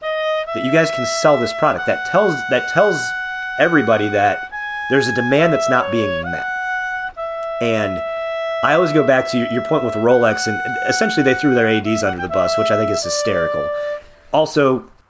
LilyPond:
\new Staff \with { instrumentName = "clarinet" } { \time 4/4 \tempo 4 = 137 dis''4 e''2. | fis''1~ | fis''2~ fis''16 gis''4.~ gis''16~ | gis''16 e''4 cis''4 fis''4.~ fis''16~ |
fis''16 e''2.~ e''8.~ | e''2. fis''4~ | fis''2. e''8 fis''16 g''16 | e''4.~ e''16 d''2~ d''16 | }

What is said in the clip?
that you guys can sell this product. That tells that tells everybody that there's a demand that's not being met. And I always go back to your point with Rolex, and essentially they threw their ADs under the bus, which I think is hysterical. Also,